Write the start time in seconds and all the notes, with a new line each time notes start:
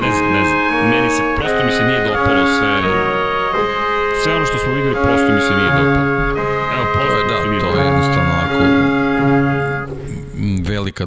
0.00 G#3 D#4 C5 G#5
0.69 A#3 C#5
1.40 C4 G#4 D#5 F#5
2.11 C#4 C#5 F5
2.81 F#3 A#4 D#5
3.52 G#3 G#4 C5
4.93 C#4 C#5 F5
5.66 C#3
6.34 G#3 C5 D#5
7.73 C#3 C#5 F5
8.45 C#4 G#4
9.19 C#3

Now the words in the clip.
ne znam, ne znam, meni se, prosto mi se nije dopalo sve, sve ono što smo videli, prosto mi se nije dopalo. Evo, prosto To je, mi da, se nije to dopalo. je jednostavno onako velika